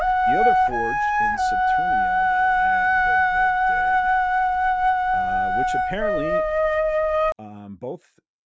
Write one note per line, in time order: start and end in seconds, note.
0.00 0.68 F#5
0.70 1.35 G#5
1.35 5.96 F#5
5.98 7.32 D#5